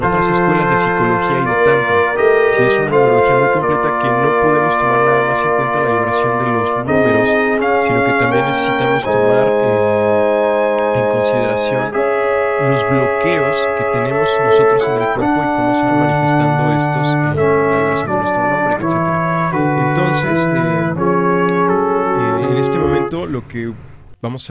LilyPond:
<<
  \new Staff \with { instrumentName = "trumpet" } { \time 4/4 \tempo 4 = 83 c''2 d''4 dis''4 | f''4 d''2.~ | d''4. dis''4 f''4 g''8~ | g''8 gis''2.~ gis''8~ |
gis''8 e''2.~ e''8~ | e''8 fis''16 g''16 fis''2. | e''4 d''4 cis''4 b'4~ | b'4 cis''4 a'4 gis'4 | }
  \new Staff \with { instrumentName = "horn" } { \time 4/4 a'2 ais'2 | c''4 ais'2.~ | ais'4. gis'2 ais'8~ | ais'8 c''2.~ c''8~ |
c''8 cis''2.~ cis''8~ | cis''4 a'2.~ | a'1~ | a'4 gis'4. fis'4 f'8 | }
  \new Staff \with { instrumentName = "trombone" } { \time 4/4 f'2. g'4 | f'1~ | f'4. dis'4 cis'4.~ | cis'8 dis'2.~ dis'8~ |
dis'8 gis'2. a'8~ | a'8 e'8 d'2. | cis'4 d'4 e'4 fis'4 | e'4 cis'2. | }
  \new Staff \with { instrumentName = "tuba" } { \time 4/4 f2 ais4 a8 g8 | a4 ais2.~ | ais4. c'4 cis'4 ais8~ | ais8 gis2.~ gis8~ |
gis8 cis'2.~ cis'8 | a4 d'4 d2 | a4 fis4 e4 d4 | e4 f4 fis4 cis4 | }
>>